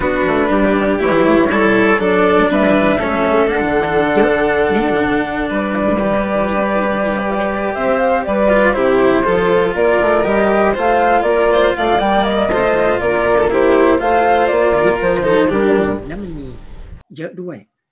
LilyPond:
<<
  \new Staff \with { instrumentName = "flute" } { \time 4/4 \tempo 4 = 120 b'2 cis''2 | d''4 e''2 fis''4~ | fis''2. d''4~ | d''2.~ d''8 e''8 |
f''8 d''4 c''2 d''8~ | d''8 dis''4 f''4 d''4 f''8 | g''8 dis''4. d''4 c''4 | f''4 d''4 c''4 ais'4 | }
  \new Staff \with { instrumentName = "violin" } { \time 4/4 fis'4 g'2 e'4 | a'4 b'4 a'2~ | a'2. b'4~ | b'2.~ b'8 c''8~ |
c''8 b'4 g'4 a'4 ais'8~ | ais'4. c''4 ais'8 c''8 d''8~ | d''4 c''4 ais'8. a'16 g'4 | c''4. ais'4 a'8 g'4 | }
  \new Staff \with { instrumentName = "cello" } { \time 4/4 d'2 e'4 a'4 | d'2 cis'4 d'4~ | d'1 | g'1~ |
g'4 f'8 e'4 f'4.~ | f'8 g'4 f'2~ f'8 | ais4 f'2 e'4 | f'2~ f'8 dis'8 d'4 | }
  \new Staff \with { instrumentName = "bassoon" } { \time 4/4 b8 a8 g4 e4 g4 | fis4 g4 a4 d4~ | d2. g4~ | g2.~ g8 c'8~ |
c'8 g4 c4 f4 ais8 | a8 g4 a4 ais4 a8 | g4 a4 ais2 | a4 ais4 f4 g4 | }
>>